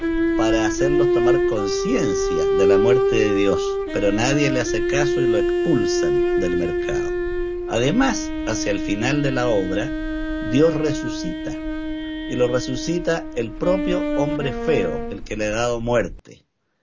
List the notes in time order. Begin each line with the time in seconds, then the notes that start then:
0.00 E4
0.78 F4
1.55 G4
3.87 D#4
4.65 F4
7.77 D#4
13.61 D4
14.39 A#3